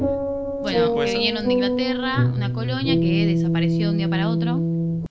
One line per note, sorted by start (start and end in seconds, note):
0.00 0.72 C#4
0.72 1.44 A#3
1.44 2.15 B3
2.15 2.84 B2
2.84 5.01 E3